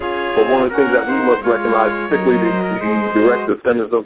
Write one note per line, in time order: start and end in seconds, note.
0.00 0.34 C#4
0.00 0.67 F4
0.00 0.69 G#4
0.00 0.68 C#5
0.34 0.69 C4
0.69 1.39 A#3
0.69 1.05 C#4
0.69 1.04 A#4
0.69 1.40 F#5
1.06 1.39 D#4
1.06 1.42 C5
1.39 2.09 G#3
1.39 2.09 F4
1.39 2.44 C#5
1.39 2.09 F5
2.09 2.78 F#3
2.09 2.79 A#4
2.09 3.49 D#5
2.44 2.61 C5
2.62 2.80 A#4
2.79 3.48 G#3
2.79 3.14 G#4
2.79 3.49 C5
3.14 3.49 F#4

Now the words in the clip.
But one of the things that we must recognize, particularly the, the direct descendants of